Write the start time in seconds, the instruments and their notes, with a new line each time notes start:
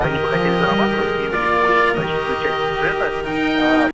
0.00 double bass D#3, cello G4, clarinet A#4, oboe D#5
0.33 double bass F3
0.65 double bass G3
1.01 double bass G#3
1.31 double bass A#3, cello F4, oboe D5
1.93 double bass D#3, cello G4, oboe D#5
3.24 cello D#4, oboe G5
3.30 double bass D#4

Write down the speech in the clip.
они бы хотели зарабатывать, и у них очень значительную часть бюджета, э,